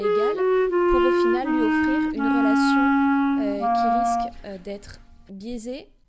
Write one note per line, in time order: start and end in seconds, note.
0.00 0.34 G#4
0.34 0.69 F#4
0.69 1.40 F4
1.41 2.12 D#4
2.15 3.57 C#4
3.57 4.29 A#3